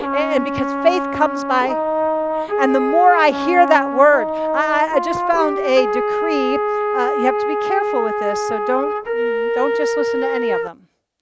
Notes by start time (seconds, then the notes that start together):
0.00 C#4
1.68 D#4
2.48 G#4
3.28 C#4
4.11 D#4
4.92 F4
5.34 G4
5.75 G#4
9.05 A#4